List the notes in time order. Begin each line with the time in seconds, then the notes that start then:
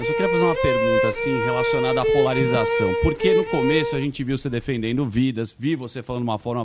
0.00 A#4
0.55 C5
1.14 A#4
2.02 A4
2.28 A#4
3.19 A4
3.46 A#4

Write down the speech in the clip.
Eu só queria fazer uma pergunta, assim, relacionada à polarização. Porque no começo a gente viu você defendendo vidas, vi você falando de uma forma